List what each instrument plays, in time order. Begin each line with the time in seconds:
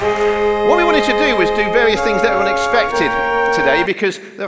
0.00 tuba G#3, saxophone G#4, viola C5, clarinet D#5
1.93 tuba C#4, viola C#5, clarinet F5
2.89 tuba A#3, saxophone A#4, clarinet G5